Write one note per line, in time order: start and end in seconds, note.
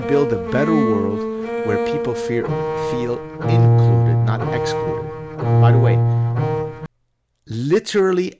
0.00 0.46 A#3
0.46 1.44 A3
1.44 2.42 A#3
2.47 3.43 D#3
3.43 4.41 A#2
4.42 5.40 D#3
5.41 6.37 A#2
6.37 6.86 D#3